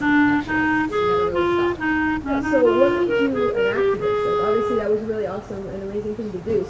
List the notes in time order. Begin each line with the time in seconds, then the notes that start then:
0.00 D4
0.45 D#4
0.89 G#4
1.32 F4
1.77 D#4
2.21 C#4
2.41 D#4
2.63 F4
3.06 A#4
3.32 G#4
3.53 A#4
3.74 G4
3.98 G#4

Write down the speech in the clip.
actually It never really stopped. Yeah, so what made you an activist? Like, obviously that was really awesome and amazing thing to do.